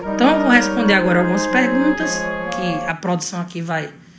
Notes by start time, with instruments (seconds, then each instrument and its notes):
0.00 bassoon G3, clarinet D#4, oboe A#4, flute D#5
0.53 flute C#5
0.98 bassoon G#3, oboe G#4, flute C5
1.50 bassoon F#3
1.97 bassoon F3, clarinet G#3, flute C#5
2.44 clarinet A#3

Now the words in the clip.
Então eu vou responder agora algumas perguntas que a produção aqui vai,